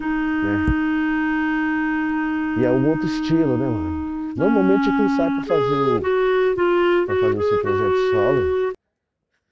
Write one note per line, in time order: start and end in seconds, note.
0.00 4.36 D#4
4.36 5.45 C#4
5.45 6.00 G#4
6.01 6.55 F#4
6.55 7.06 F4
7.06 7.33 F#4
7.36 7.63 G#4
7.63 8.72 F#4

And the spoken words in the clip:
né? E é um outro estilo, né, mano? Normalmente quem sai para fazer o. para fazer o seu projeto solo.